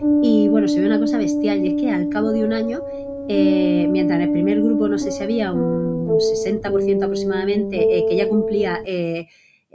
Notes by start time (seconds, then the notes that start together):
0.00 D4
2.21 C#4
3.32 D4
5.00 C#4
5.53 B3
6.06 A3
6.67 G3
7.74 A3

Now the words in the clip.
Y bueno, se ve una cosa bestial y es que al cabo de un año mientras en el primer grupo no sé si había un 60% aproximadamente que ya cumplía